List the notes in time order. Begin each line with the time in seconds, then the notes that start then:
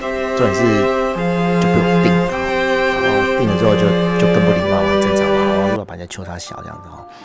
0.00 C4 G4 C5 E5
1.14 F3 G#4 F5
2.29 C4 G4 G5
3.43 F3 G#4 D5
4.60 G3 G4 B4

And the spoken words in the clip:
重点是就被我定了哈，然后定了之后就就更不礼貌嘛，很正常嘛。然后陆老板在秋他小这样子哈，